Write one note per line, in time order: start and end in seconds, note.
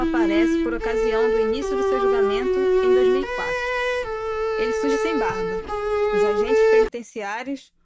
0.00 0.79 E4
0.80 1.61 A4
1.61 2.41 G4
2.41 3.22 F#4
3.22 4.03 B4
4.03 5.65 A4
5.68 6.46 G#4
6.46 6.87 A4